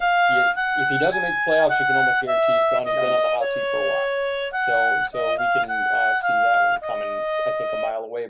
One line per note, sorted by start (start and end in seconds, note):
0.00 0.55 F5
0.55 1.11 F#5
1.11 1.67 G#5
1.68 2.25 F#5
2.25 2.82 E5
2.83 3.39 D#5
3.39 4.52 C#5
4.52 5.08 F#5
5.12 5.37 D#5
5.37 5.65 F5
5.67 6.21 F#5
6.21 6.78 F5
6.81 7.91 D#5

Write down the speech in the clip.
you, if he doesn't make the playoffs, you can almost guarantee he's gone. He's been on the hot seat for a while. So so we can uh, see that one coming. I think a mile away.